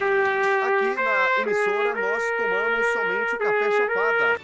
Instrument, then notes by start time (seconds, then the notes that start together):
trumpet
0.00 G4
0.97 C5
1.46 G#4
1.94 A#4
3.40 G#4
3.88 A#4